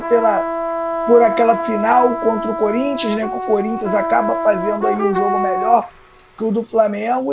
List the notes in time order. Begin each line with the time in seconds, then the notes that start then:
0.00 E4
3.21 F#4
3.84 E4
4.80 F#4
4.98 G4
5.14 F#4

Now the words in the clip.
pela, por aquela final contra o Corinthians, né? Que o Corinthians acaba fazendo aí um jogo melhor que o do Flamengo